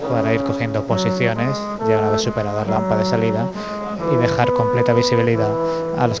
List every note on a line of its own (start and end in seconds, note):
0.01 0.88 C#3
0.88 1.32 F#3
1.34 1.78 G#3
1.78 2.22 A3
2.23 2.65 G#3
2.65 3.53 F#3
3.53 3.97 G#3
3.98 4.39 E3
4.39 5.27 B3
5.32 6.18 E3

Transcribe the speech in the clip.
para ir cogiendo posiciones ya una vez superado la lámpara de salida y dejar completa visibilidad a los